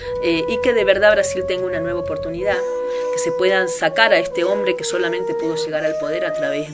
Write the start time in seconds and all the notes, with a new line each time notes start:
0.00 B4
0.96 C#5
2.37 B4
3.84 C#5
4.30 B4
4.78 A#4
5.71 D#5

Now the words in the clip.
eh, y que de verdad Brasil tenga una nueva oportunidad, que se puedan sacar a este hombre que solamente pudo llegar al poder a través